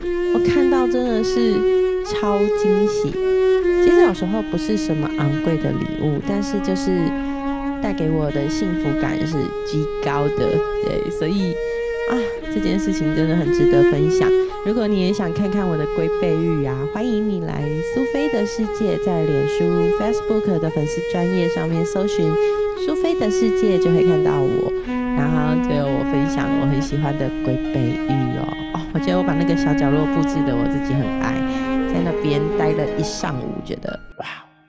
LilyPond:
\new Staff \with { instrumentName = "viola" } { \time 4/4 \tempo 4 = 58 f'4 fis'4 gis'4 fis'8 f'8 | dis'2 cis'2 | dis'4 gis'2 ais'4 | dis'4 f'8 fis'8 gis'2~ |
gis'4 ais'4 gis'2 | ais'4 gis'4 fis'2 | b4 cis'4 dis'2 | cis'2 c'4 gis4 | }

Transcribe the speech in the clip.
我看到真的是超惊喜。其实有时候不是什么昂贵的礼物，但是就是带给我的幸福感是极高的，对，所以啊，这件事情真的很值得分享。如果你也想看看我的龟背玉啊，欢迎你来苏菲的世界，在脸书、Facebook 的粉丝专业上面搜寻 苏菲的世界，就会看到我，然后就有我分享我很喜欢的龟背玉哦。哦，我觉得我把那个小角落布置的我自己很爱。在那边待了一上午，觉得哇，